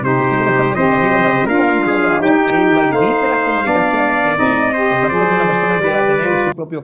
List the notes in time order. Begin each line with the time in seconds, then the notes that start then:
0.00 C3 D#4 G4 C5
0.74 C4 G4 C5 D#5
1.46 D4 F4 A#4 F5
1.86 G#4
2.19 D#4 G4 G5
2.91 A3 C5 F5
3.63 B3 D4 D5
4.35 C4 D#4 D#5
4.73 G4 C5
5.08 F3 G#4 D5
5.78 G3 G4 B4
6.19 F4